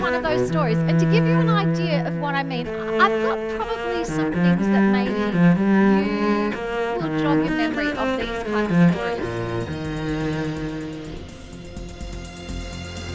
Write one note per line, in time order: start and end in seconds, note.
0.00 0.24 B3
0.25 0.48 B2
0.48 2.65 E3
2.65 3.60 A3
3.60 4.08 A#3
4.08 4.32 D#3
4.34 4.57 F3
4.57 5.05 G3
5.09 5.32 G#3
5.32 5.56 F3
5.56 6.03 G3
6.03 6.52 G#3
6.53 7.00 A#3
7.00 7.47 D#3
7.47 7.72 D#4
7.74 7.95 D4
7.95 8.19 C4
8.22 8.45 A#3
8.45 8.69 G#3
8.69 8.93 F3
8.93 9.17 A#3
9.21 9.66 A#2
9.66 11.12 D#3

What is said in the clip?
one of those stories. And to give you an idea of what I mean, I've got probably some things that maybe you will jog your memory of these kind of stories.